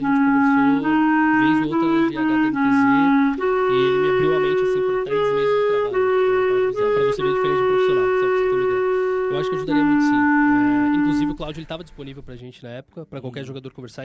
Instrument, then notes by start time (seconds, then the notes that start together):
clarinet
0.00 C#4
0.80 D#4
1.68 E4
2.12 D#4
2.51 C#4
3.37 F#4
5.06 G#4
5.90 F#4
6.72 G#4
7.17 F#4
9.67 D4